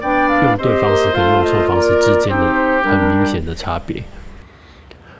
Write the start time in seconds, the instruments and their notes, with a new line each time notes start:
0.00 bassoon B3, clarinet D4, oboe D5, flute G5
0.28 flute F5
0.57 bassoon C4, clarinet G4, oboe C5, flute D#5
0.85 bassoon A#3
1.12 bassoon A3, clarinet F4, flute F5
1.42 flute D#5
1.69 bassoon A#3, oboe A#4, flute D5
2.28 bassoon C4, clarinet D#4, oboe G4, flute C5
2.81 bassoon G3, clarinet D4, flute A#4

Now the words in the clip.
用对方式跟用错方式之间的很明显的差别。